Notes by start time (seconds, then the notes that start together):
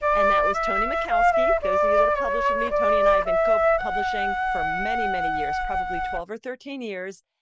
0.01 D5
0.53 E5
1.08 F5
1.32 E5
1.61 D5
2.15 C#5
2.70 D5
3.25 E5
3.77 F#5